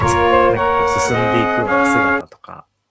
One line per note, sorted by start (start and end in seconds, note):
0.00 1.08 A#3
0.00 0.56 F4
0.00 0.29 A#4
0.00 0.54 C#5
0.29 0.54 C5
0.54 1.11 A#4
0.54 1.10 C#5
0.54 1.66 F#5
1.10 1.65 C4
1.10 2.21 G#4
1.10 1.66 D#5
1.65 2.21 C#4
1.65 2.21 C#5
1.65 2.21 F5